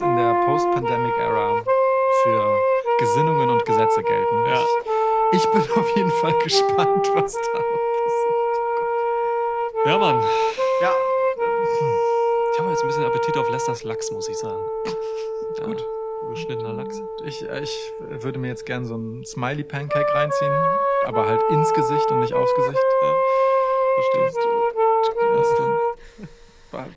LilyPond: \new Staff \with { instrumentName = "saxophone" } { \time 4/4 \tempo 4 = 74 f'4 ais'4 c''4. ais'8~ | ais'8 a'8 ais'4 a'4 ais'4 | g'4 ais'2. | a'4 c''4 ais'2~ |
ais'4 a'2.~ | a'1~ | a'8 d''8 cis''4 a'4. b'8 | c''2 ais'8 a'8 ais'4 | }